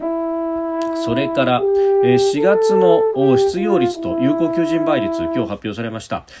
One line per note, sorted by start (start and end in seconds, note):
0.00 1.54 E4
1.58 2.36 G4
2.36 3.13 A4
3.13 3.53 G4
3.55 3.94 F4
3.94 5.52 E4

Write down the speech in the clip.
それから、4月の失業率と有効求人倍率、今日発表されました。